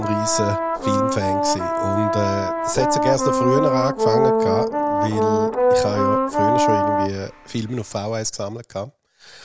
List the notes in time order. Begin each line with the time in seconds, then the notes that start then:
0.00 E4
0.80 C4
1.18 D4
1.58 E4
2.78 D4
3.16 C4
3.95 A3
4.70 D4
5.13 A3
5.54 B3
5.95 C4
6.32 D4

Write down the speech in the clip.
ein riesen Filmfan gewesen. Und, äh, das hat sogar erst früher angefangen gehabt, weil ich habe ja früher schon irgendwie Filme auf VHS gesammelt gehabt.